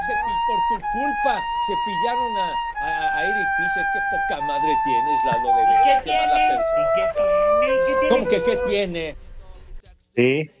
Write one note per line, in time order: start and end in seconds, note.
0.00 0.22 G#5
0.22 0.77 A#5
0.82 1.35 G#5
1.35 2.73 A#5
2.74 2.99 G#5
2.99 4.37 G5
4.38 5.45 A5
5.45 6.00 G5
6.06 6.57 F#5
6.57 7.12 E5
7.14 7.67 D5
7.67 8.22 C5
8.23 8.78 B4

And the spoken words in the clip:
se por tu culpa se pillaron a, a- a Eric Fisher. Qué poca madre tienes, Lalo, de veras. Qué, mala persona. ¿Cómo que qué tiene? Sí.